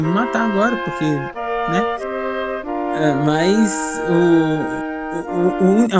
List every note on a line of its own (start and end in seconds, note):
0.00 0.65 E4
0.00 0.66 G4
0.00 1.32 C5
0.00 0.67 A#5
0.66 1.31 F4
0.66 1.33 F4
0.66 1.33 G#5
1.33 1.99 A#3
1.33 1.96 A#4
1.33 1.99 D5
1.33 1.97 F5
1.96 2.62 C4
1.96 2.62 G4
1.96 2.65 C5
1.96 2.62 D#5
2.62 3.27 D4
2.62 3.28 F4
2.62 5.87 A#4
2.62 3.30 F5
3.28 5.23 D#4
3.28 3.93 D#4
3.28 5.24 G5
3.93 4.57 D#3
4.57 5.23 D#4
5.23 5.87 D4
5.23 5.87 F4
5.23 5.87 F5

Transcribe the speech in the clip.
me matar agora, porque, né? É, mas o, o, o, o